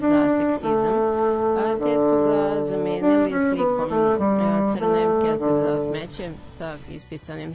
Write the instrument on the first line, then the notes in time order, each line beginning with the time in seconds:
bassoon
0.00 D4
0.62 A3
1.78 D3
3.01 D4
3.29 C#4
3.56 B3
3.89 A3
4.18 G3
4.79 A3
5.38 D3